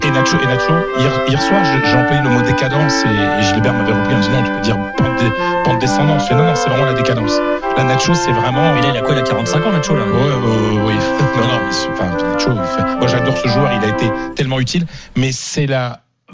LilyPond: <<
  \new Staff \with { instrumentName = "flute" } { \time 4/4 \tempo 4 = 134 c''4 d''4 e''4 g''4 | fis''4 g''2 fis''4 | g''1 | a''4 g''8 f''4. e''4 |
d''4 g''4 a''4 g''8 f''8 | e''4 d''2. | c''2. d''4 | e''4 d''2 c''4 | }
  \new Staff \with { instrumentName = "oboe" } { \time 4/4 g'2 c''4 a'4~ | a'4 b'4 a'2 | b'2. c''4~ | c''4 b'4 c''2 |
b'4 c''2 d''4 | c''2. b'4 | g'2.~ g'8 f'8 | e'4 a'4 g'2 | }
  \new Staff \with { instrumentName = "clarinet" } { \time 4/4 e'4 g'2 e'4 | d'2 e'4 d'4~ | d'2. e'4 | f'8 e'8 d'4 a'4 g'4 |
f'4 g'4 f'4 d'4 | g'4 a'4 g'4. f'8 | e'2. d'4 | c'2 b4 e'4 | }
  \new Staff \with { instrumentName = "bassoon" } { \time 4/4 c'4 b4 c'4 cis'4 | d'4 b4 cis'4 d'4 | g2. c'4 | f4 g4 a8 b8 c'4 |
d'4 e'4 f'4 b4 | c'4 f4 g4 g,4 | c2. b4 | c'4 f4 g4 c4 | }
>>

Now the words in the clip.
Et Nacho, et Nacho. Hier, hier soir, j'ai employé le mot décadence et, et Gilbert m'avait repris en me disant non, tu peux dire pente, dé- pente descendante. Je fais non, non, c'est vraiment la décadence. La Nacho, c'est vraiment. Mais là, il a quoi? Il a 45 ans, Nacho, là? Ouais, oui. non, Non, non, mais- enfin, Nacho, fait- moi j'adore ce joueur, il a été tellement utile, mais c'est la